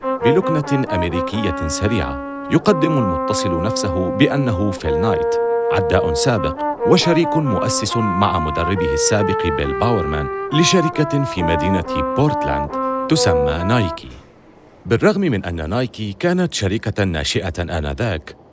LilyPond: \new Staff \with { instrumentName = "trombone" } { \time 4/4 \tempo 4 = 137 c'8 ais8 c'8 cis'8 dis'8 c'8 cis'4~ | cis'2 c'2~ | c'2. ais4~ | ais2~ ais8 c'8 d'8 ais8 |
dis'8 d'8 c'4 f'2 | ais'4 a'4 g'2 | f'4 e'4 d'4 c'4 | d'4 c'4 b4 e'4 | }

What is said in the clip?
بلكنة أمريكية سريعة يقدم المتصل نفسه بأنه فيل نايت عداء سابق. وشريك مؤسس مع مدربه السابق بيل باورمان لشركة في مدينة بورتلاند تسمى نايكي. بالرغم من أن نايكي كانت شركة ناشئة آنذاك